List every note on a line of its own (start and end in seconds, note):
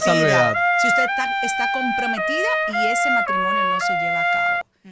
0.00 0.54 D#5
0.54 1.07 F5
1.07 2.16 G5
2.16 2.71 D#5
2.72 3.26 F5
3.26 3.80 C#5
3.80 4.61 F5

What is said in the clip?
salvedad. Si usted está, está comprometida y ese matrimonio no se lleva a cabo,